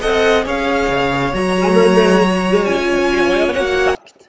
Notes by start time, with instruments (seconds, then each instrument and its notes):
0.00 cello C4, viola A4, violin D#5 F#5
0.43 cello C#4, viola G#4, violin C#5 F5
0.88 cello C#3
1.33 cello F#3, viola F#4, violin A#5
2.64 cello C#4, viola F4, violin G#5
3.53 cello A#3, viola F#4, violin F#5